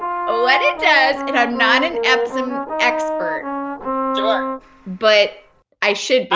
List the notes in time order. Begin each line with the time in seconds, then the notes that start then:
0.00 F4
0.76 D#4
1.13 C#4
1.52 C4
1.91 A#3
2.30 C4
2.47 C#4
2.69 D#4
3.41 C#4
3.83 C4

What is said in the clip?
what it does, and I'm not an Epsom expert, sure. but I should be.